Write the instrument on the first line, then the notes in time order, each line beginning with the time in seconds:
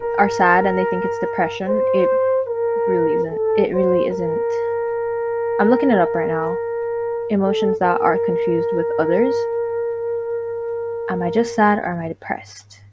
horn
0.00 A#4
1.65 C5
2.46 A#4
3.29 A4
3.72 C5
4.09 A#4
7.43 A4
7.81 A#4